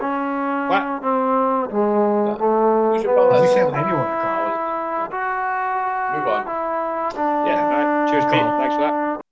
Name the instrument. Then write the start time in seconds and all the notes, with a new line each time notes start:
trombone
0.00 C#4
1.01 C4
1.70 G#3
2.38 A3
3.04 B3
3.74 E4
5.11 F#4
6.46 E4
7.15 D4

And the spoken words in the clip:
what? that? Who's your pal? Did you that anyone a I car? wasn't. No. Move on. Yeah, Yeah. all right. Cheers, Good Pete. Thanks for